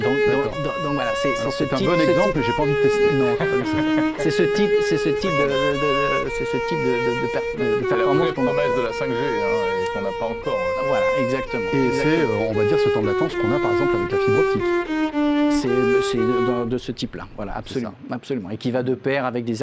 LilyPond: \new Staff \with { instrumentName = "violin" } { \time 4/4 \tempo 4 = 115 gis'4 cis''2~ cis''8 c''8~ | c''8 ais'8 gis'4. g'8 dis'4 | gis'2 cis''8 c''8 cis''4 | ais'2~ ais'8 gis'8 fis'4 |
b'4 ais'2. | c''2 ais'2 | gis'4 fis'8 f'4. g'4 | f'8 dis'8 d'4 g'4 fis'4 | }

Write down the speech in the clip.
Donc, donc, voilà, c'est ce type. C'est un bon exemple, mais j'ai pas envie de tester. Non, c'est pas nécessaire. c'est ce type, c'est ce type de, de, ce type de, de, de, performance. C'est la promesse de la 5G hein, et qu'on n'a pas encore. Voilà, exactement. Et c'est, euh, on va dire, ce temps de latence qu'on a par exemple avec la fibre optique c'est de, de, ce type-là, voilà, absolument, absolument, et qui va de pair avec des